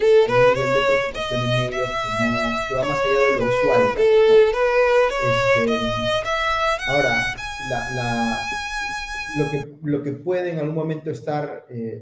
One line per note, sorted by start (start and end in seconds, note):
0.00 0.28 A4
0.28 0.55 B4
0.55 1.11 C#5
1.14 1.71 D#5
1.71 2.82 E5
2.82 3.39 C#5
3.39 3.95 B4
3.97 4.53 A4
4.53 5.09 B4
5.10 5.66 C#5
5.67 6.24 D#5
6.24 6.78 E5
6.78 7.35 F#5
7.37 9.64 G#5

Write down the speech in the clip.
algún nivel de preocupación en ellos que, no, que va más allá de lo usual, digamos, ¿no? Este, ahora, la, la, lo que, lo que puede en algún momento estar,